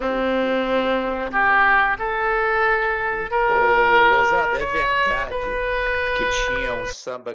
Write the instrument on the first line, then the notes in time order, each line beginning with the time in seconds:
oboe
0.00 C4
1.31 G4
1.98 A4
3.30 A#4
4.59 C#5
5.30 B4